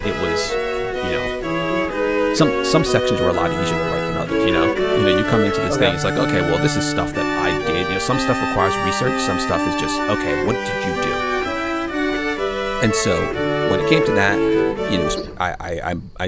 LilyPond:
<<
  \new Staff \with { instrumentName = "violin" } { \time 4/4 \tempo 4 = 126 e''2 dis''4 cis''4 | b'4 cis''4 dis''4 e''4~ | e''4 cis''4 d''4 e''4 | fis''2. a''4 |
g''4 a''4 ais''4 a''4~ | a''2 g''2~ | g''4 fis''4 e''2 | d''4 cis''8 b'8 a'4 d''4 | }
  \new Staff \with { instrumentName = "viola" } { \time 4/4 b'4 cis''4 b'4 gis'4~ | gis'4 fis'2 gis'4~ | gis'4 e'4 fis'4 a'4~ | a'2. d''4~ |
d''4 dis''4 d''4 dis''4 | d''4. c''8 b'4 d''4 | e''4 d''2 cis''4 | a'2 e'4 a'8 g'8 | }
  \new Staff \with { instrumentName = "cello" } { \time 4/4 gis'4 fis'2 e'4 | dis'4 cis'4 b2~ | b4 cis'8 b8 a8 d'4 cis'8 | d'2. fis'4 |
g'1~ | g'4 fis'4 g'4. fis'8 | e'4 fis'8 a'8 b'4 a'8 g'8 | fis'4 e'8 d'8 cis'8 b8 a4 | }
  \new Staff \with { instrumentName = "tuba" } { \time 4/4 gis4 ais4 b4 e8 fis8 | gis4 ais4 b4 e4~ | e4 a8 g8 fis4 a4 | d2. d'4 |
ais4 c'4 g4 c'4 | d'2 g4 b4 | cis'4 d'4 g4 a4 | d4 a4. g8 fis4 | }
>>